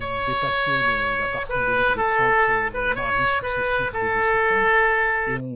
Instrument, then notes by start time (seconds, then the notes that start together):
oboe
0.00 C#5
1.49 B4
1.96 A4
2.74 B4
2.95 C#5
3.42 B4
3.93 A4